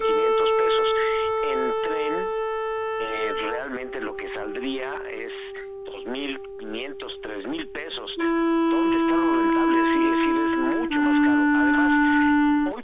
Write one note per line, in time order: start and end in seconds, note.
0.00 3.62 A4
3.62 8.17 G4
8.17 10.89 E4
10.89 12.71 D4